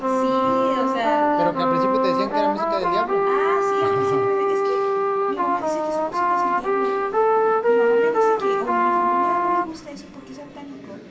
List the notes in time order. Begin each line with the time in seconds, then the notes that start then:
0.00 C4
1.03 D4
1.53 C4
2.31 D4
2.56 E4
2.83 F4
3.07 G4
5.36 F4
5.60 D#4
6.12 F4
6.64 G4
7.13 A4
7.63 A#4
8.14 A4
8.40 G4
8.66 F4